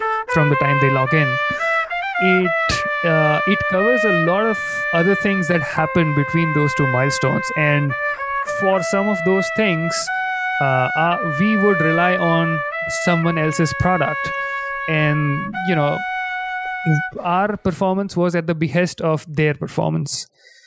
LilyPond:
\new Staff \with { instrumentName = "trumpet" } { \time 4/4 \tempo 4 = 112 a'8 b'8 c''4 d''4 e''8 f''16 g''16 | f''8 e''8 d''2 dis''4 | d''2~ d''8. c''4~ c''16~ | c''2~ c''8. d''8 cis''8 d''16~ |
d''16 e''2~ e''8 fis''4~ fis''16~ | fis''8. d''2. e''16~ | e''8. cis''2.~ cis''16~ | cis''4 fis''2. | }